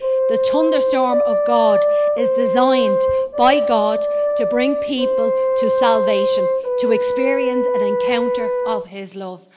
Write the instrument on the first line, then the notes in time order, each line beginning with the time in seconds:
horn
0.00 C5
1.09 D5
2.17 C5
3.32 D5
4.97 C5
6.63 B4